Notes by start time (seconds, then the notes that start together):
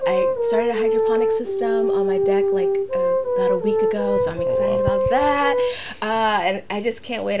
0.00 C5
0.35 A#4
0.71 A4
1.44 G4
2.89 C5
3.24 B4
3.60 A4
3.96 B4
4.35 C5
5.40 B4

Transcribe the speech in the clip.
I started a hydroponic system on my deck like uh, about a week ago, so I'm excited oh, wow. about that. Uh, and I just can't wait.